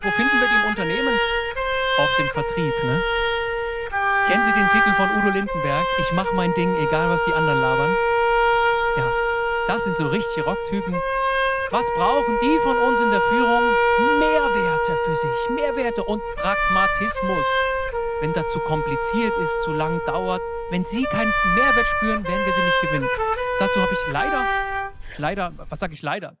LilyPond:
\new Staff \with { instrumentName = "oboe" } { \time 4/4 \tempo 4 = 77 gis'4 ais'4 c''4 ais'4~ | ais'4 g'2 c''4 | ais'1~ | ais'2 c''4 ais'4~ |
ais'1~ | ais'4 d''4 c''4 ais'4~ | ais'2. d''4~ | d''8 c''4 b'16 a'16 b'4 g'4 | }